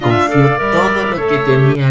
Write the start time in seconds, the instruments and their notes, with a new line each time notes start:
0.00 bassoon D4, clarinet F4, oboe E5, flute F5
0.28 clarinet A4, oboe D5
0.57 bassoon G3, clarinet A#4, flute E5
1.16 bassoon A3, clarinet A4, oboe C#5
1.48 clarinet G4